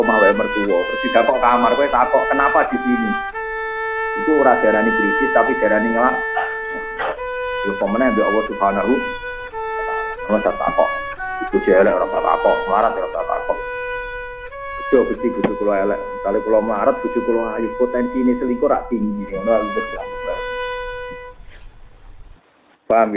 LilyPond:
\new Staff \with { instrumentName = "oboe" } { \time 4/4 \tempo 4 = 90 a'8 b'8 c''4 b'4 a'4 | g'4 a'2.~ | a'2~ a'8. b'4 cis''16~ | cis''8. b'4. a'4 b'8 cis''16~ |
cis''8. fis'8 gis'8 ais'2 b'16~ | b'4.~ b'16 cis''4 b'4~ b'16~ | b'1~ | b'4 cis''4 b'2 | }